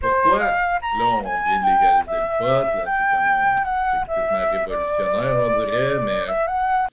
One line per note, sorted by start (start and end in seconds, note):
0.01 0.39 C5
0.39 0.79 F5
0.81 1.22 A#5
1.24 1.63 G#5
1.63 2.03 G5
2.06 2.85 E5
2.85 3.64 G5
3.64 4.04 F#5
4.07 4.68 E5
4.69 6.27 D5
6.27 6.47 E5
6.47 6.88 F#5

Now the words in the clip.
pourquoi là on vient de légaliser le pot, là, c'est comme euh, c'est quasiment révolutionnaire, on dirait, mais